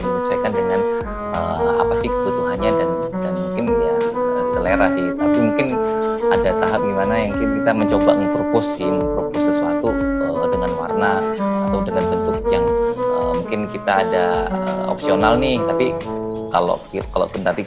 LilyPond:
\new Staff \with { instrumentName = "bassoon" } { \time 4/4 \tempo 4 = 116 b4 ais4 gis4 ais4 | b4 e4 fis4 ais4 | b4 cis'4 d'4 a4 | ais8 a8 b4 cis'4 d'4~ |
d'4 d4 d'4 cis'4 | b4 a4 g4 a4 | ais4 b4 gis4 a4 | fis4 d4 e4 a,4 | }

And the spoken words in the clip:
menyesuaikan dengan uh, apa sih kebutuhannya dan dan mungkin ya selera sih. Tapi mungkin ada tahap gimana yang kita mencoba mempropos sih mempropos sesuatu uh, dengan warna atau dengan bentuk yang uh, mungkin kita ada uh, opsional nih. Tapi kalau kalau nanti